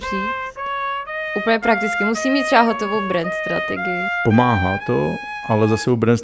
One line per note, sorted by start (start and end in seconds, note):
0.01 0.55 C5
0.56 1.06 C#5
1.06 1.59 D#5
1.61 2.14 F5
2.14 2.67 D#5
2.67 3.20 C#5
3.22 3.76 D#5
3.76 4.29 F5
4.30 4.80 G5
4.80 5.87 G#5